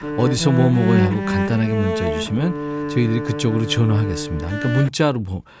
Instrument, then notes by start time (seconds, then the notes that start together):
cello
0.01 D3
0.39 E3
0.73 F#3
1.14 G3
1.50 A3
2.26 D3
4.49 D4